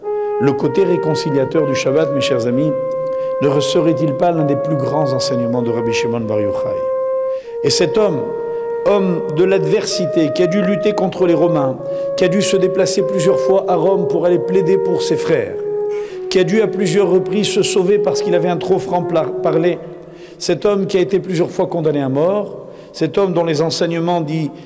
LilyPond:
\new Staff \with { instrumentName = "horn" } { \time 4/4 \tempo 4 = 97 gis'4 ais'4. c''8 cis''4 | c''2. cis''4~ | cis''4 ais'4 c''2 | ais'1 |
dis''2 c''4 cis''4~ | cis''4 c''4 gis'4 ais'4~ | ais'4 gis'4 fis'2~ | fis'4 gis'4 fis'8 f'8 fis'4 | }